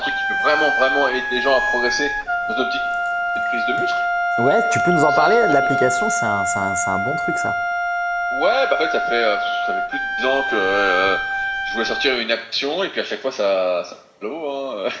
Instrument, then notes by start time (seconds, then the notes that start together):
clarinet
0.00 G5
1.09 G#5
2.26 F5
9.90 G5